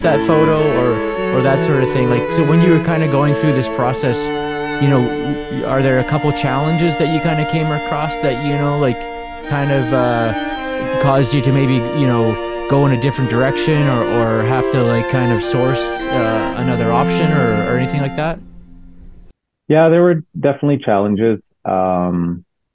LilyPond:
<<
  \new Staff \with { instrumentName = "violin" } { \time 4/4 \tempo 4 = 105 a'8 b'8 cis''2 b'4~ | b'4 cis''2 fis''4~ | fis''2 f''2~ | f''1~ |
f''8 g''2~ g''8 gis''8 ais''8~ | ais''1~ | ais''2 a''4 g''4~ | g''4 f''2. | }
  \new Staff \with { instrumentName = "violin" } { \time 4/4 e'4 a'2. | gis'4 a'2.~ | a'2 ais'2~ | ais'1~ |
ais'2~ ais'8 c''4 d''8~ | d''2. ais'4 | d''4 c''2 d''4 | c''8 ais'8 a'2. | }
  \new Staff \with { instrumentName = "viola" } { \time 4/4 cis'8 d'8 e'4 fis'2 | e'2. d'4~ | d'1~ | d'1~ |
d'8 dis'2. f'8~ | f'2. g'8 f'8 | dis'8 f'8 g'4 f'2 | e'4 c'2. | }
  \new Staff \with { instrumentName = "cello" } { \time 4/4 a,4 a8 gis8 fis8 e8 d4 | e4 a2 d4~ | d2 ais2~ | ais1~ |
ais8 dis'4 d'4 c'4 ais8~ | ais2. dis'8 d'8 | c'8 d'8 e'4 f'4 ais4 | c'4 f2. | }
>>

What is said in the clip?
that photo or or that sort of thing. Like so when you were kind of going through this process you know are there a couple challenges that you kind of came across that you know like kind of uh caused you to maybe you know go in a different direction or or have to like kind of source uh, another option or or anything like that yeah there were definitely challenges um